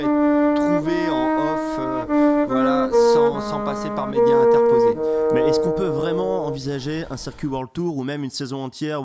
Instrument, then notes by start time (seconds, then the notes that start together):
bassoon
0.00 D4
0.83 D#4
2.07 D4
2.47 C4
2.90 A#3
3.32 G#3
4.14 A#3
4.94 D#3